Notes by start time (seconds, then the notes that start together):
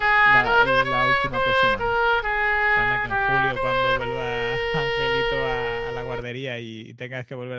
0.00 G#4
0.44 A#4
0.65 C5
0.84 C#5
1.33 C5
1.79 A#4
2.22 G#4
3.09 G4
3.55 C5
3.99 A#4